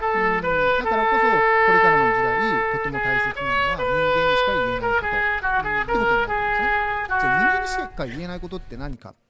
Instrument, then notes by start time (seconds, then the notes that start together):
oboe
0.00 A4
0.43 B4
0.84 A4
2.92 G#4
3.35 C#5
3.78 B4
4.81 A#4
5.01 G#4
5.42 F#4
5.63 G#4
5.87 A#4
6.27 G#4
7.09 F#4